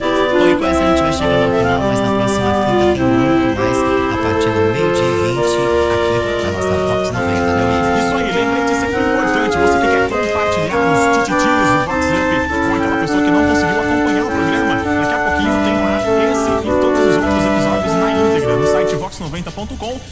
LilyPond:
<<
  \new Staff \with { instrumentName = "clarinet" } { \time 4/4 \tempo 4 = 101 d''4 e''4 d''8 e''16 f''16 d''4~ | d''4 c''2.~ | c''4 d''2 dis''4 | f''2. fis''4 |
f''4 dis''4 f''4 g''4 | a''4. g''8 fis''2 | g''4 fis''4 e''2 | d''4 e''2 d''4 | }
  \new Staff \with { instrumentName = "viola" } { \time 4/4 g'8 f'8 e'4 a'4 g'4~ | g'8 f'8 e'4 g'4 a'4~ | a'4 ais'2. | a'2 ais'4. gis'8~ |
gis'8 ais'8 c''4 cis''4 d''4 | c''4 a'2.~ | a'2 b'4 a'8 g'8 | fis'4 b'4 a'2 | }
  \new Staff \with { instrumentName = "clarinet" } { \time 4/4 e'8 d'8 c'2. | b4 c'4 e'2 | f'2. fis'4 | c'2 cis'4 dis'4 |
f'8 fis'8 gis'4 cis'4 d'4 | dis'4 e'4 d'2 | e'4 d'2 cis'4 | d'2 cis'4 fis'4 | }
  \new Staff \with { instrumentName = "bassoon" } { \time 4/4 b4 c'4 f4 g4~ | g4 c4 c'4 a4 | f4 ais4. gis8 fis4 | f2 ais4 c'4 |
cis'4 gis4 ais4 b4 | c'4 cis'4 d'2 | cis'4 d'4 g4 a4 | b8 a8 g4 a4 d4 | }
>>